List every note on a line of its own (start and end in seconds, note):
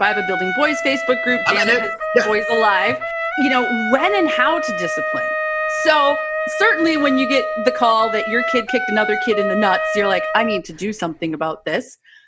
0.00 0.64 F#5
0.64 1.97 E5
1.99 2.99 D#5
3.00 3.31 E5
3.31 3.97 F#5
3.97 7.97 D#5
7.98 8.65 E5
8.67 9.31 F#5
9.31 10.64 D#5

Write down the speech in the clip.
I have a Building Boys Facebook group. Janet has yeah. Boys Alive. You know, when and how to discipline. So certainly, when you get the call that your kid kicked another kid in the nuts, you're like, I need to do something about this.